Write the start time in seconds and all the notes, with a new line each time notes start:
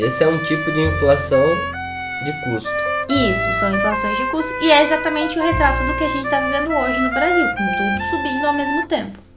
0.01 D5
1.31 C#5
1.73 F#5
2.64 D5
3.08 E5
3.72 D5
3.91 C5
4.38 B4
5.39 C5
6.23 D5
6.69 E5
7.11 F5
7.56 G5
7.99 A5